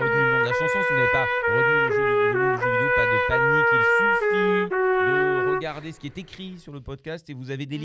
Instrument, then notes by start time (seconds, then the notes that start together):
trumpet
0.00 A#4
0.49 B4
1.42 A#4
1.90 G#4
2.34 F#4
2.60 B4
3.30 A#4
4.21 G#4
4.71 F#4